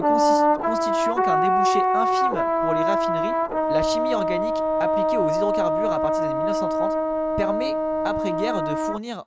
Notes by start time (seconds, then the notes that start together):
0.00 D4
0.62 E4
1.16 F#4
2.34 E4
3.51 D#4